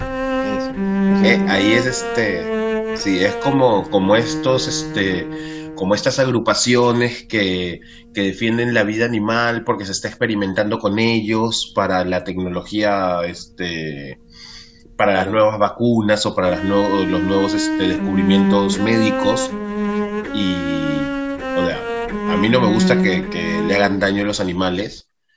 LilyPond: \new Staff \with { instrumentName = "cello" } { \time 4/4 \tempo 4 = 80 c'4 g4 c'8 ais8 a4 | ais4 dis2. | ais1~ | ais1~ |
ais1~ | ais2 dis'2 | g4 c'4 gis4 cis'4~ | cis'8 c'8 ais8 gis8 fis4 gis4 | }